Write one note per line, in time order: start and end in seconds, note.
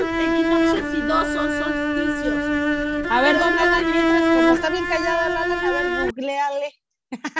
0.00 0.76 E4
0.79 3.04 D4
3.04 3.80 F4
3.80 4.56 E4
4.56 6.08 F4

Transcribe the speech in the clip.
equinoccios y dos son solsticios. A ver, don Alan, mientras, como está bien callado el Alan, a ver, googleale.